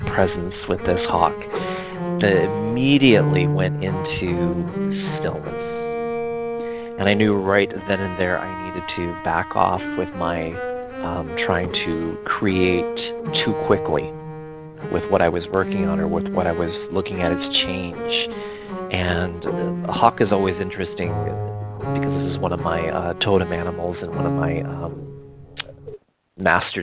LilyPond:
\new Staff \with { instrumentName = "double bass" } { \time 4/4 \tempo 4 = 77 gis4 ais8 gis8 fis8 f8 dis4 | d4 dis8 f8 g8 dis8 ais4~ | ais2 dis'2~ | dis'8 d'8 c'8 b8 c'8 ais8 gis4 |
ais4 dis2 gis4 | g4 gis4 cis'8 c'8 ais8 gis8 | fis8 gis8 f8 fis8 gis4 gis,4 | cis4 fis4 gis4 cis4 | }